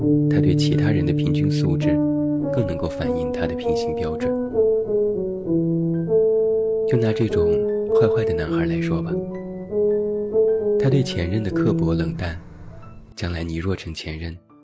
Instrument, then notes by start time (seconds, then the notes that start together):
tuba
0.00 D3
1.80 D4
2.42 C#4
3.02 B3
3.63 A#3
4.20 B3
4.53 A3
4.86 G#3
5.14 F#3
5.46 E3
6.07 A3
7.29 G#3
7.88 A3
8.46 E3
9.09 F#3
9.69 G#3
10.31 A3
10.60 G#3
10.89 F#3
11.50 E3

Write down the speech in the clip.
他对其他人的平均素质，更能够反映他的品行标准。就拿这种坏坏的男孩来说吧，他对前任的刻薄冷淡，将来你若成前任，